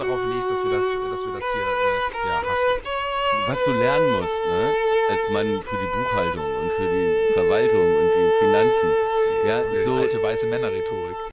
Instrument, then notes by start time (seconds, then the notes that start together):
violin
0.01 F#4
1.40 B4
2.13 A#4
2.43 B4
2.84 C#5
3.52 B4
4.20 A4
5.66 B4
6.36 A4